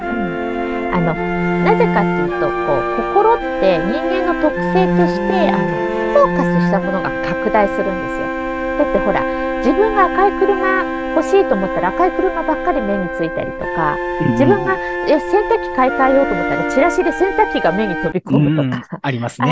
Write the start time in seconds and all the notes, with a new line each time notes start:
0.00 A3 C4 F4 F5
1.14 F3 F4 A4
2.27 A#3 D5 G5
3.40 C4 E4 C5
4.51 F3 F4 A5
5.12 G3
5.70 A3
6.23 F3
6.80 C4 E4 G5
13.61 F4 A5
15.87 D4 A#4 F5
16.98 D#4 G5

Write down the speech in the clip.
うん。あの、なぜかっていうと、こう、心って人間の特性として、あの、フォーカスしたものが拡大するんですよ。だってほら、自分が赤い車欲しいと思ったら赤い車ばっかり目についたりとか、自分が、いや、洗濯機買い替えようと思ったら、チラシで洗濯機が目に飛び込むとか、うんありますね。